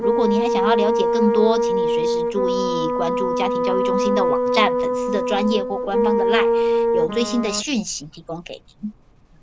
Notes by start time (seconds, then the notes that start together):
0.00 A#3
2.32 B3
5.91 A#3
7.06 G#3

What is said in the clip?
如果你还想要了解更多，请你随时注意关注家庭教育中心的网站、粉丝的专业或官方的 LINE，有最新的讯息提供给您。